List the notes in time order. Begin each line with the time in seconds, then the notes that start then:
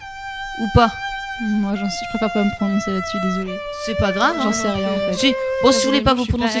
0.00 G5
1.74 F5
2.59 E5
3.46 D5
4.32 E5
4.74 D5
5.15 C5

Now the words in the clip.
Ou pas? Moi, je préfère pas me prononcer là-dessus, désolé. C'est pas grave. J'en sais rien, en fait. Si. Bon, si vous voulez pas vous prononcer...